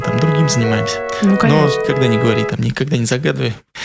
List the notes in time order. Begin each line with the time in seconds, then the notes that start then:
0.00 G#3 G#4 B4 E5
0.60 A#3 F#4 C#5
1.25 B3 B4 D#5
1.59 A3
1.88 G#3 G#4 E5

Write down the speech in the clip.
там другим занимаемся. Ну, конечно. Но когда не говори, там никогда не загадывай.